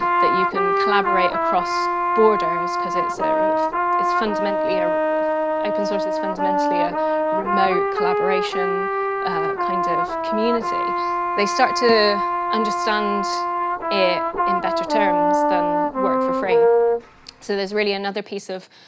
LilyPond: \new Staff \with { instrumentName = "trombone" } { \time 4/4 \tempo 4 = 113 f'4 g'4 f'8 e'8 f'4~ | f'2 dis'4 f'4 | dis'1 | d'4 dis'4 f'8 g'8 gis'4 |
g'2 f'4 e'4 | f'1~ | f'2 e'4 f'8 e'8 | d'2 c'4 ais4 | }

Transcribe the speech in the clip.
that you can collaborate across borders, because it's, it's fundamentally a, open source is fundamentally a remote collaboration uh, kind of community. They start to understand it in better terms than work for free. So there's really another piece of